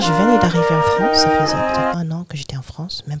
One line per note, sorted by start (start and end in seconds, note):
0.00 0.50 D4
0.00 0.49 F4
0.00 0.51 A#4
0.00 0.48 F5
0.51 0.96 A#3
0.51 1.46 A#4
0.51 1.00 D5
0.51 1.00 A#5
0.96 1.44 D#4
0.96 1.94 D#5
0.96 1.45 G5
1.45 1.94 C4
1.45 1.70 D#4
1.45 1.93 G#5
1.71 1.94 F4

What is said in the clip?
Je venais d'arriver en France, ça faisait peut-être un an que j'étais en France, même